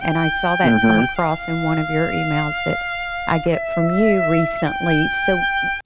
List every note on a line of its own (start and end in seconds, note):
0.00 1.15 G5
1.15 3.46 F5
3.52 4.65 E5
4.65 5.81 G5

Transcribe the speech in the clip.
And I saw that come mm-hmm. across in one of your emails that I get from you recently. So,